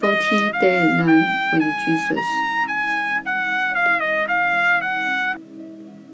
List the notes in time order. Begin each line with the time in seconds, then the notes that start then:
0.01 D#5
0.52 F5
1.07 G5
1.59 G#5
2.15 A#5
2.67 G#5
3.25 F#5
3.74 F5
4.00 D#5
4.28 F5
4.81 F#5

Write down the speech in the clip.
Forty Day and Night with Jesus。